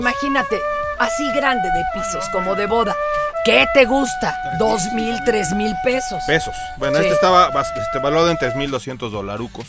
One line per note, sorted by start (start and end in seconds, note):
0.01 0.48 C#5
0.48 0.96 D5
0.96 1.42 E5
1.42 1.90 F#5
1.90 2.83 E5
2.83 3.31 D5
3.32 3.80 E5
3.81 6.79 F#5
6.80 7.25 D5
7.25 8.68 E5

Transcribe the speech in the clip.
imagínate, así grande de pisos, como de boda. ¿Qué te gusta? Dos mil, tres mil pesos. Pesos. Bueno, Sí. este estaba bas- este, valuado en 3.200 dolarucos.